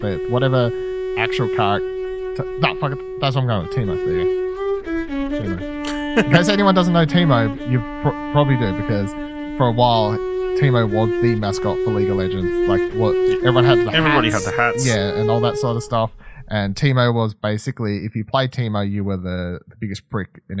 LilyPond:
\new Staff \with { instrumentName = "viola" } { \time 4/4 \tempo 4 = 121 fis'1~ | fis'2.~ fis'16 g'8 fis'16~ | fis'4~ fis'16 g'8 e'8 cis'8 d'16 e'16 d'8.~ | d'2~ d'16 cis'4 d'8.~ |
d'1 | fis'2 f'4 fis'4~ | fis'4 f'4 fis'4 f'4 | dis'4 ais'4 gis'2 | }